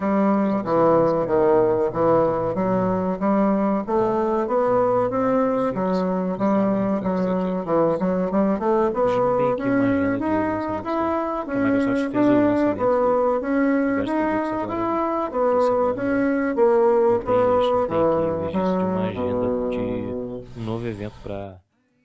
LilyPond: \new Staff \with { instrumentName = "bassoon" } { \time 4/4 \tempo 4 = 94 g4 e4 dis4 e4 | fis4 g4 a4 b4 | c'4 fis4 g4 fis4 | e8 fis8 g8 a8 b4 cis'4 |
dis'4 e'4 cis'4 d'4 | b4 cis'4 dis'4 e'4 | b4 cis'4 ais4 b4 | e4 fis4 b,2 | }